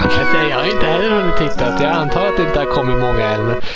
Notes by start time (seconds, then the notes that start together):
0.00 B2 D#4 F#4 B4
0.25 E4 C#5
0.50 B3 F#4 B4 D#5
0.77 A#3
1.04 G#3 G#4 E5
1.54 F#3 C#4 A#4 F#5
2.06 A#3 F#4 C#5
2.32 E5
2.59 B3 B4 D#5
3.10 G#3 G#4
3.36 F#4